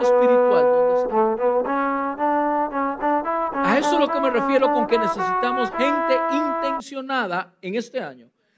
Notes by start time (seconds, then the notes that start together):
0.00 B3
1.10 A3
1.37 B3
1.65 C#4
2.17 D4
2.70 C#4
3.00 D4
3.24 E4
3.53 C#4
3.82 D4
4.07 E4
4.34 C#4
4.61 D4
4.89 E4
5.17 F#4
5.72 E4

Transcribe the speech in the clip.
espiritual, ¿dónde está? A eso es lo que me refiero con que necesitamos gente intencionada en este año.